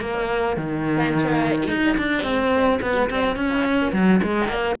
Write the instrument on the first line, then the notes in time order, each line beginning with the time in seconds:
cello
0.00 A#3
0.57 D#3
1.68 D#4
1.97 D4
2.23 C4
2.81 B3
3.09 C4
3.35 C#4
3.92 F#3
4.22 G#3
4.48 A#3